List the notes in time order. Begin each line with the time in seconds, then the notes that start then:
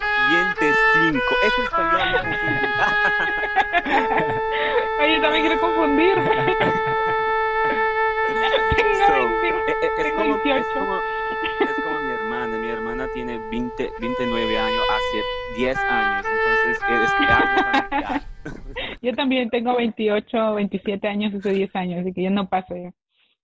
0.00 G#4
0.56 A4
1.13 B4
1.71 E4
2.00 F#4
2.22 G#4
3.93 A4
14.01 B4
15.73 G4
16.23 A4
16.80 G4